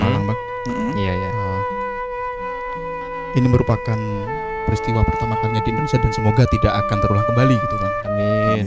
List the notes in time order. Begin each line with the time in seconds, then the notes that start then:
0.00 B4
4.26 A4
6.43 D5
8.04 D#5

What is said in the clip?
Malang bang. Mm-mm. Iya ya. Eh, ini merupakan peristiwa pertama kalinya di Indonesia dan semoga tidak akan terulang kembali gitu bang. Amin.